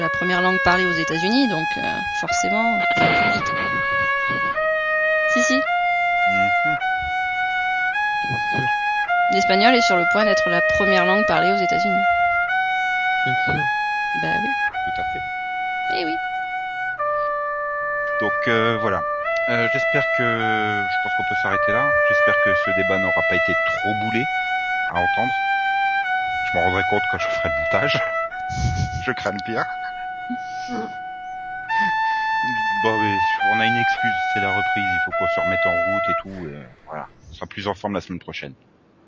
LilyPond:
\new Staff \with { instrumentName = "trumpet" } { \time 4/4 \tempo 4 = 53 cis''4 gis''4 f''4 cis''4 | dis''4 f''4 fis''4 gis''4 | f''4 dis''4 f''4 fis''4 | gis''4 fis''2 d''4~ |
d''4 e''4 fis''4 d''4 | e''4 fis''4 g''4 fis''4 | e''4 fis''2. | a''4. g''8 fis''4 e''4 | }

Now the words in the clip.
la première langue parlée aux États-Unis, donc euh, forcément, ça va plus vite. Si si, mhm. Bien sûr, l'espagnol est sur le point d'être la première langue parlée aux États-Unis. bien sûr. Bah oui, Tout à fait. eh oui. Donc euh, voilà. Euh, J'espère que, je pense qu'on peut s'arrêter là. J'espère que ce débat n'aura pas été trop boulé à entendre. Je m'en rendrai compte quand je ferai le montage. je crains le pire. Bon, mais on a une excuse, c'est la reprise. Il faut qu'on se remette en route et tout. Et voilà, on sera plus en forme la semaine prochaine.